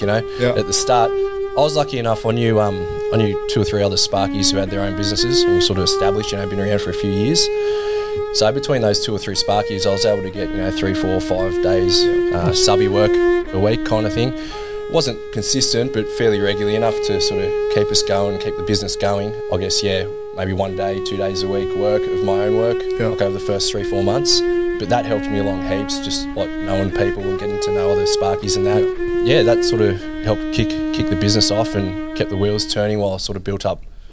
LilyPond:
\new Staff \with { instrumentName = "viola" } { \time 4/4 \tempo 4 = 58 g'2 gis'2 | cis'8 dis'8 f'8 g'8 gis'2~ | gis'4 ais'4 dis'4 f'4 | fis'8 f'8 dis'4 gis'2~ |
gis'1 | fis'2. f'4 | cis'4. dis'8 f'16 fis'16 gis'4 fis'8 | f'4 dis'2. | }